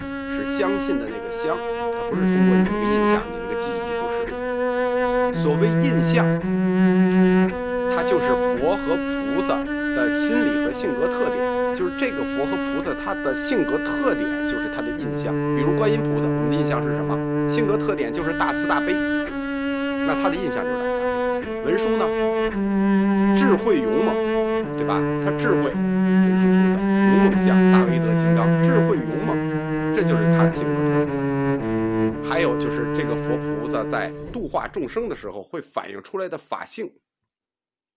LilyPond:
\new Staff \with { instrumentName = "cello" } { \time 4/4 \tempo 4 = 56 cis'4 ais4 fis8 gis8 ais4 | b4 e4 fis4 b4 | cis'4 d'4 b4 cis'4 | d'2 d2~ |
d4 d'4 cis'4 b4 | a4 g4 a4 d4 | fis4 g8 fis8 e4 dis4 | e8 d8 cis8 a,8 d2 | }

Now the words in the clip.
是相信的那个相，它不是通过你那个印象，你那个记忆不是。所谓印象，它就是佛和菩萨的心理和性格特点，就是这个佛和菩萨他的性格特点就是他的印象。比如观音菩萨，我们的印象是什么？性格特点就是大慈大悲，那他的印象就是大慈大悲。文殊呢，智慧勇猛，对吧？他智慧。文殊菩萨勇猛相，大威德金刚，智慧勇猛，这就是他的性格特点。还有就是这个佛菩萨在度化众生的时候会反映出来的法性，